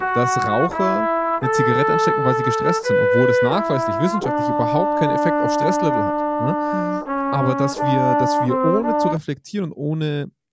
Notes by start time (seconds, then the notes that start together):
0.00 F#4
0.71 E4
1.42 A4
2.83 B4
3.51 E4
4.24 D4
7.05 C#4
7.77 D4
8.47 C4
8.82 D4